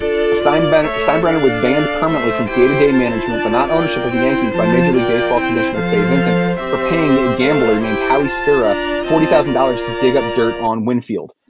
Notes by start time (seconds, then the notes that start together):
0.00 D4 F4 A4 D5
0.41 A#3 D5
0.81 A3 A4 C#5 E5
1.24 D4 D5 F5
2.05 A3 C5 E5
2.46 E4 G4 G5
2.86 F4 A5
3.10 E4
3.28 D4 D5
3.49 C4
3.68 A#3 G5
4.08 C4 E4 C5
4.52 F3 F4 A5
4.93 A#3 D5 G5
5.33 C4 E4 C5
5.73 F3 A4 F5
6.56 C4 G4 E5
7.38 A3 A4 F5
7.79 E4 G4 G5
8.22 F4 A5
8.62 D4 D5 A#5
9.03 C4 D#5 A5
9.45 A#3 D5 A#5